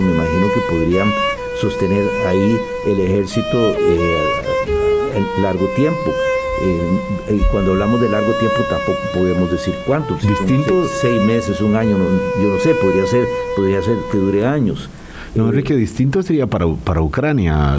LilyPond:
\new Staff \with { instrumentName = "violin" } { \time 4/4 \tempo 4 = 132 b'2 cis''4 b'4~ | b'2.~ b'16 dis''8.~ | dis''16 gis'8 cis''4 c''8 gis'4 ais'8.~ | ais'16 c''2.~ c''8.~ |
c''16 cis''2.~ cis''8.~ | cis''2 a'8 b'8 cis''4~ | cis''2 b'2~ | b'1 | }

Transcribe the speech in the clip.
me imagino que podrían sostener ahí el ejército eh, a, largo tiempo. Eh, y cuando hablamos de largo tiempo tampoco podemos decir cuánto, si seis, meses, un año, yo no sé, podría ser, podría ser que dure años No, Enrique, distinto sería para, para Ucrania.